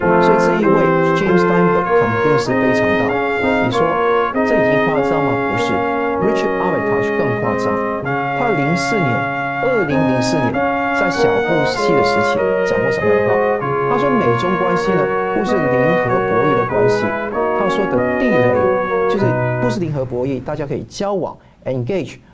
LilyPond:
<<
  \new Staff \with { instrumentName = "trumpet" } { \time 4/4 \tempo 4 = 97 f'4 c''2 cis''4 | dis''4 f''4 cis''4 dis''4 | f''2 dis''2~ | dis''4 f''2. |
gis''4 f''4 fis''4 f''4 | dis''2 cis''2~ | cis''4 dis''4 cis''4 b'4 | cis''4 dis''4 cis''4 b'4 | }
  \new Staff \with { instrumentName = "horn" } { \time 4/4 c'4 g'4 a'4 ais'4 | gis'2 ais'4 gis'4~ | gis'4 ais'2 gis'4~ | gis'1~ |
gis'2 ais'8 c''8 cis''4~ | cis''8 c''16 ais'16 c''4 gis'4 ais'4~ | ais'4 b'4 ais'4 gis'4 | fis'1 | }
  \new Staff \with { instrumentName = "trombone" } { \time 4/4 a4 c'4 f'2 | dis'4 cis'8 dis'8 f'4 dis'4 | cis'1 | c'4 cis'2. |
dis'4 cis'4. dis'8 f'4 | ais'4 gis'8 fis'8 f'2 | fis'2. dis'8 e'8 | dis'8 cis'4 b4 ais8 dis'4 | }
  \new Staff \with { instrumentName = "tuba" } { \time 4/4 f4 e4 f4 ais4 | c'4 cis'8 c'8 ais4 c'4 | cis'4 ais4 fis4 gis4~ | gis4 cis2. |
c'4 cis'4 ais4 gis4 | fis4 gis4 cis4 ais4 | fis4 b4 fis4 gis4 | ais4 b4 fis4 b,4 | }
>>